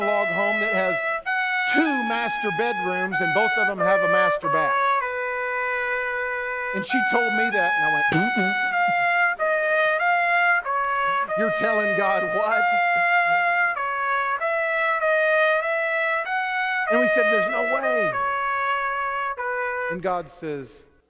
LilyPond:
\new Staff \with { instrumentName = "trumpet" } { \time 4/4 \tempo 4 = 96 e''2 fis''4 gis''4~ | gis''4 fis''4 d''4 cis''4 | b'2. fis''4 | gis''4 fis''4 f''4 dis''4 |
f''4 cis''4 dis''2 | f''2 cis''4 e''4 | dis''4 e''4 fis''4 dis''4 | e''8 dis''8 cis''2 b'4 | }